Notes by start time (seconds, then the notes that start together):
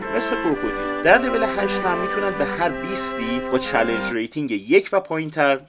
0.00 A3 E4 A4 C5
0.51 B3 D4 G4 D5
1.05 C4 E5
1.55 G3 B3 D5
1.83 A3 C4
2.07 B3 D4
2.32 G3 B3
2.57 C4 E5
3.62 G#3 G#4 F5
3.88 G3 A#4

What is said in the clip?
مثل کروکودیل. در لول 8 هم می‌تونن به هر beast ی با challenge rating یک و پایینتر